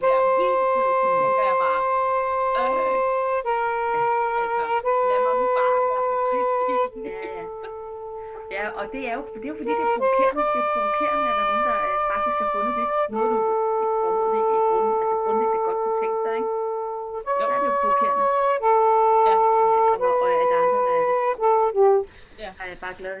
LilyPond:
\new Staff \with { instrumentName = "saxophone" } { \time 4/4 \tempo 4 = 87 c''1~ | c''4 ais'2 b'4~ | b'2 a'2~ | a'2 ais'8 c''8 d''4~ |
d''2. a'4~ | a'1~ | a'4 cis''2 a'4~ | a'4 b'2 a'8 g'8 | }